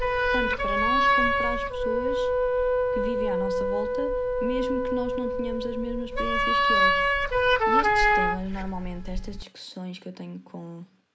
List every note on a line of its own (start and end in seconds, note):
0.00 0.56 B4
0.58 1.70 C#5
1.70 6.15 B4
6.15 7.27 C#5
7.30 7.59 B4
7.59 7.83 A4
7.83 8.39 G#4